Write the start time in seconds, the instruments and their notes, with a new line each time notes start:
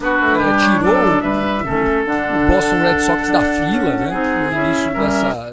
0.00 bassoon B3, clarinet D4, oboe F#4, flute B4
0.20 bassoon A3
0.38 bassoon G3, oboe G4
0.61 flute C#5
0.82 bassoon F#3, oboe A4, flute D5
1.20 bassoon G3, oboe B4, flute E5
1.64 bassoon A3, clarinet C#4, oboe A4
2.04 bassoon D3, clarinet D4, flute F#5
3.27 bassoon D4
3.71 bassoon C#4
4.08 bassoon C4, clarinet D#4, oboe G#4
4.50 bassoon C#4, clarinet E4, flute E5
4.92 bassoon G3, clarinet C#4, oboe A#4